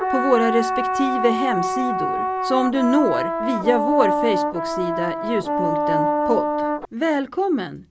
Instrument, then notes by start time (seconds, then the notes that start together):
trombone
0.00 F#4
2.73 E4
3.63 D4
4.53 E4
5.44 D4